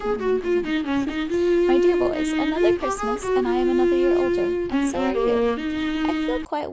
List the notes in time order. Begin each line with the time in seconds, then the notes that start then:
0.00 G#4
0.19 F#4
0.43 F4
0.64 D#4
0.84 C#4
1.09 D#4
1.29 F4
2.12 D#4
2.55 F4
2.81 G4
2.98 G#4
3.22 F#4
3.43 F4
4.69 C#4
4.95 C4
5.14 A#3
5.57 D#4